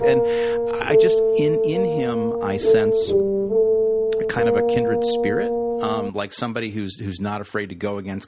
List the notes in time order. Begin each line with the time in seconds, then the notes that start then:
0.00 A#3
0.87 A3
1.73 A#3
2.62 A3
3.08 G3
3.48 A3
4.36 A#3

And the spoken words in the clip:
And I just in in him I sense kind of a kindred spirit um, like somebody who's who's not afraid to go against